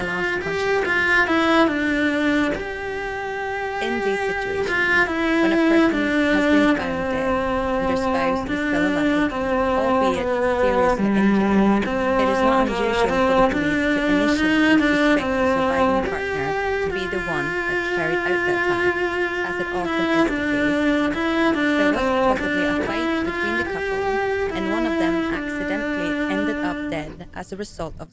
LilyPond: \new Staff \with { instrumentName = "cello" } { \time 4/4 \tempo 4 = 71 f'8 g'8 f'8 e'8 d'4 g'4~ | g'4. f'8 e'4 d'4 | c'2 d'4 c'4 | b4 g4 c'4 ais8 c'8 |
d'4 dis'8 d'8 c'4 g'4 | f'2.~ f'8 e'8 | d'4 e'8 d'8 c'8 d'8 e'8 f'8 | g'4 e'4 d'2 | }